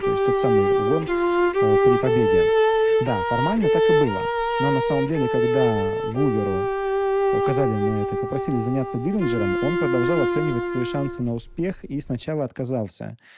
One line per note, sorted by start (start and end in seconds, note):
0.00 1.02 G4
1.07 1.53 F4
1.53 2.04 G4
2.04 3.05 A4
3.05 3.56 A#4
3.61 4.06 A4
4.06 5.08 A#4
5.14 6.13 A4
6.13 9.18 G4
9.18 11.21 F4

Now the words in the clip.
То есть тот самый угон э, при побеге. Да, формально так и было. Но на самом деле, когда Гуверу указали на это и попросили заняться Диллинджером, он продолжал оценивать свои шансы на успех и сначала отказался.